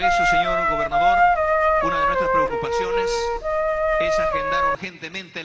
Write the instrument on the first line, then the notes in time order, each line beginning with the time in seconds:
flute
0.01 F5
0.43 E5
0.90 F5
1.35 D#5
1.80 C#5
2.14 C5
2.49 A#4
3.41 D#5
4.31 C#5